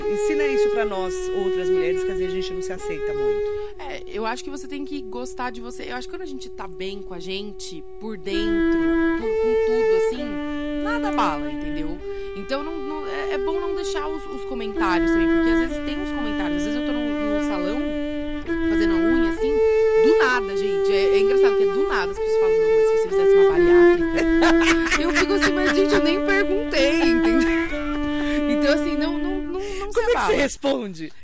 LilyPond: \new Staff \with { instrumentName = "viola" } { \time 4/4 \tempo 4 = 65 gis'4 fis'2 gis'4 | fis'1~ | fis'4 e'4 a'4 d'4~ | d'4 g'2. |
e'4 d'2. | e'4 a'4 g'2 | a'4 g'8 f'8 e'4 d'4~ | d'4 e'4 d'2 | }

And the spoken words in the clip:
É, Ensina isso pra nós, outras mulheres, que às vezes a gente não se aceita muito. É, eu acho que você tem que gostar de você. Eu acho que quando a gente tá bem com a gente, por dentro, por, com tudo, assim, nada bala, entendeu? Então não, não- é, é bom não deixar os, os comentários também, porque às vezes tem uns comentários. Às vezes eu tô no, no salão. Fazendo a unha, assim, do nada, gente. É, é engraçado que é do nada. As pessoas falam, não, mas se você fizesse uma bariátrica. eu fico assim, mas, gente, eu nem perguntei, entendeu? Então, assim, não, não, não, não se Como é que você responde?